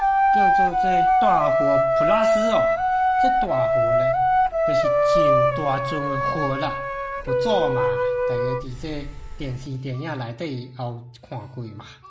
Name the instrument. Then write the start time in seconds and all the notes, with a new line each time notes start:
flute
0.00 G5
0.70 F#5
1.39 E5
2.76 F#5
3.47 E5
4.13 F#5
4.51 E5
4.83 D5
5.51 C#5
7.26 B4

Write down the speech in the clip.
叫做这大火普拉斯哦。这大火咧，就是真大尊的火啦，火早嘛，大家伫这电视电影内底也有看过嘛，